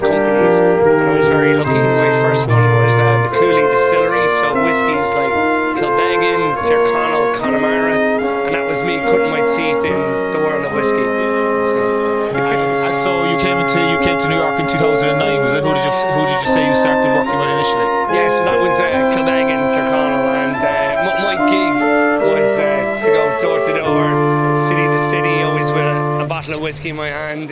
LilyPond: <<
  \new Staff \with { instrumentName = "trumpet" } { \time 4/4 \tempo 4 = 73 g'4 ais'4 c''4 d''4 | c''4 d''8 e''8 f''4 c''4 | cis''4 dis''4 f''2 | dis''2. f''4~ |
f''2. ais''4 | a''4 ais''4 gis''4 g''4~ | g''4 a''8 g''8 f''4 e''4~ | e''4 d''2. | }
  \new Staff \with { instrumentName = "horn" } { \time 4/4 d'4 g'4 a'4 ais'4 | c''4 ais'2 a'4 | ais'4 gis'2 ais'4~ | ais'4 gis'2.~ |
gis'2 cis''2 | c''4 ais'4 c''2~ | c''4 e''4. d''4. | cis''4 a'2. | }
  \new Staff \with { instrumentName = "trombone" } { \time 4/4 ais2 dis'4 f'4~ | f'1~ | f'4 dis'4 cis'2~ | cis'4 c'2 cis'4~ |
cis'2. fis'4 | dis'4 f'2 e'4~ | e'2 f'8 a'8 ais'8 e'8 | a'8 g'8 f'2. | }
  \new Staff \with { instrumentName = "tuba" } { \time 4/4 g8 f8 dis8 d8 c4 ais,4 | a4 ais8 c'8 cis'8 dis'8 f'4 | ais4 c'4 cis'4 ais4 | fis4 gis2 cis4~ |
cis4 cis'4 a8 gis8 fis4 | c'4 cis'4 gis8 ais8 c'4~ | c'4 cis'4 d'4 g4 | a4 d2. | }
>>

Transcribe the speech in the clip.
companies. And I was very lucky. My first one was uh, the Cooley Distillery, so whiskies like Kilbeggan, Tyrconnell, Connemara, and that was me cutting my teeth in the world of whiskey. and so you came into you came to New York in 2009. Was it who did you who did you say you started working with initially? Yeah, so that was uh, Kilbeggan, Tyrconnell, and uh, my, my gig was uh, to go door to door, city to city, always with a, a, bottle of whiskey in my hand,